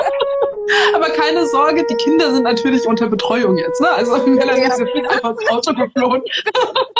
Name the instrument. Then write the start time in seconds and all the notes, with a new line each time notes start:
horn
0.00 C#5
0.53 G#4
1.02 A#4
3.17 B4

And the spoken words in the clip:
Aber keine Sorge, die Kinder sind natürlich unter Betreuung jetzt. Ne? Also Melanie ja. ist jetzt nicht einfach ins Auto geflohen.